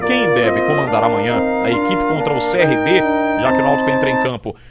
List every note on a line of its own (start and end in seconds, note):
0.00 1.29 A#3
0.00 0.41 A#3
0.00 0.87 F4
0.00 0.44 D5
0.41 0.84 C4
0.41 0.87 D#5
0.85 1.27 D4
0.85 3.43 A#4
0.85 2.58 F5
1.27 1.72 C4
1.27 1.69 D#4
1.72 2.14 D4
1.72 2.15 F4
2.14 2.57 A#3
2.14 2.57 D4
2.57 4.27 D#4
2.57 3.01 D#4
2.57 3.44 G5
3.01 3.44 D4
3.43 4.27 C4
3.43 4.27 C5
3.43 4.27 A5